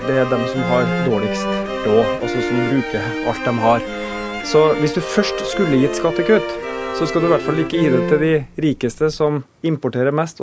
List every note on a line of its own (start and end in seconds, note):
0.00 0.56 C4
0.00 0.55 G4
0.00 1.10 C5
0.00 0.54 D#5
0.54 1.11 F3
0.54 1.09 G#4
0.54 1.09 F5
1.09 1.66 G3
1.09 2.19 G4
1.09 1.65 B4
1.09 1.64 D5
1.64 2.21 C4
1.64 2.19 C5
1.64 2.19 D#5
2.19 2.74 D4
2.19 2.75 F4
2.19 3.29 A#4
2.19 2.76 F5
2.74 3.29 D#4
2.74 4.40 D#4
2.74 3.86 G5
3.29 3.84 C4
3.29 4.41 C5
3.85 4.40 G#3
3.85 4.96 F5
4.41 5.51 A#3
4.41 4.95 D4
4.41 4.98 A#4
4.95 5.50 G4
4.95 6.07 C5
4.95 5.48 D#5
5.48 6.04 A3
5.48 6.61 F4
5.48 5.76 F5
5.77 6.03 D#5
6.03 6.59 A#3
6.03 7.16 A#4
6.03 6.58 D5
6.61 7.15 C4
6.61 7.16 G4
6.61 7.72 E5
7.15 7.70 C3
7.15 7.44 F4
7.15 7.42 A4
7.42 7.72 E4
7.42 7.70 G4
7.70 8.25 F3
7.70 8.28 F4
7.70 8.25 A4
7.70 8.27 C5